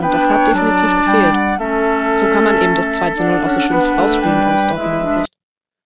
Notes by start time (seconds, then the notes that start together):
0.00 B3 D4 B4 G5
0.28 C#5
0.52 F#3 D5 A5
1.05 G3 G5
1.32 F#5
1.57 A3 C#4 A4 E5
3.15 D4 F#5
3.43 C#4
3.69 B3 B4
3.95 A3
4.21 G3 G5
4.75 G#3 E4 E5
5.02 D4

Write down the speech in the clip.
Und das hat definitiv gefehlt. So kann man eben das 2 zu 0 auch so schön rausspielen aus Dortmunder Sicht.